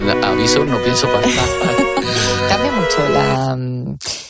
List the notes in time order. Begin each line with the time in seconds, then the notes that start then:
0.00 B2 D#4 F#4 B4
0.67 B3 F#4 B4 D#5
1.34 A#3 C#5
2.02 B3 B4 D#5
2.69 A#3 G#4 E5
3.06 G#3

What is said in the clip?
aviso, no pienso parar. Cambia mucho la mm,